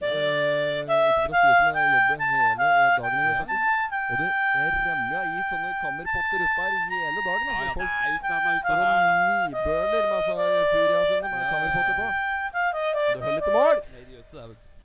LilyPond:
\new Staff \with { instrumentName = "clarinet" } { \time 4/4 \tempo 4 = 139 d''2 e''4 f''4 | g''4 a''4 f''4 g''4 | a''4 g''2.~ | g''2 a''2 |
ais''2 gis''4 g''4 | f''2 dis''2 | d''2 g''2~ | g''4 f''8 dis''8 d''8 dis''8 d''4 | }